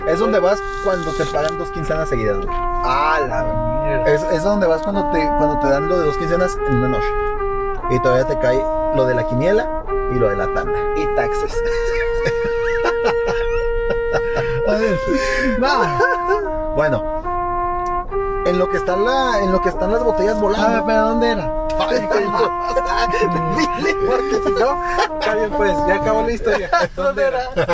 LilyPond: \new Staff \with { instrumentName = "trombone" } { \time 4/4 \tempo 4 = 73 g'2. f'4 | dis'2 d'4 g'4 | gis'4 g'8 f'8 dis'2 | g'4 gis'4 ais'2~ |
ais'2 c''4 f'4 | dis'4 f'4 g'4 f'4 | dis'4 d'4 dis'4 f'4~ | f'4 g'4 f'8 dis'8 d'4 | }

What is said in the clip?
Es donde vas cuando te pagan dos quincenas seguidas, güey. Ah, la mierda. Es, es donde vas cuando te, cuando te dan lo de dos quincenas en una noche. Y todavía te cae lo de la quiniela y lo de la tanda. Y taxes. A ver. No. Bueno. En lo que están la, en lo que están las botellas A volando. ver, pero ¿dónde era? Ay. Dile, porque si no, está bien, pues, ya acabó la historia. ¿Dónde era?